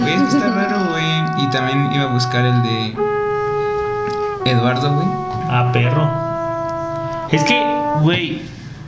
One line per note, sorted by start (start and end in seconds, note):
0.00 2.91 F#4
2.96 4.39 G#4
4.39 5.83 F#4
5.83 7.29 E4
7.30 8.03 D4